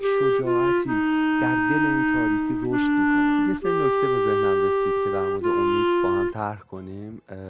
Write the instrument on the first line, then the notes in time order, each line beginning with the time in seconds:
clarinet
0.00 G4
0.43 F4
0.85 D#4
2.68 D4
3.62 G4
5.40 F4